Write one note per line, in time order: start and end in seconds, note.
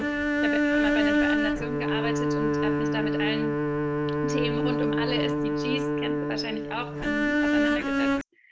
0.00 1.56 D4
1.59 7.02 D3
7.02 7.80 D4
7.82 8.21 C#4